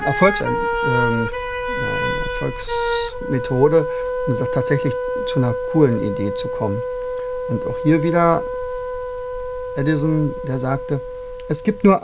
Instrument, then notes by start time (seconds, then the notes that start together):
oboe
0.00 G#4
0.43 A#4
1.32 B4
2.67 A#4
3.11 B4